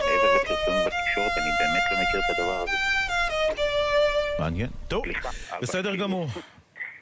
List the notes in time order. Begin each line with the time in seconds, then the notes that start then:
0.00 C#5
0.46 D#5
0.91 F5
2.66 G5
3.08 F5
3.29 D#5
3.57 D5